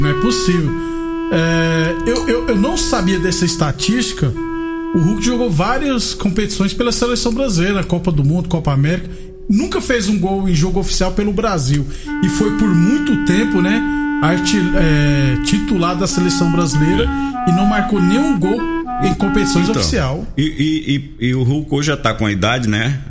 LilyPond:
\new Staff \with { instrumentName = "clarinet" } { \time 4/4 \tempo 4 = 97 fis'4 e'2.~ | e'2 fis'4 e'4~ | e'4 fis'2.~ | fis'1~ |
fis'2.~ fis'8 d'8~ | d'1~ | d'2 cis'4 d'8 cis'8 | b4 cis'8. d'16 e'8 b8 cis'4 | }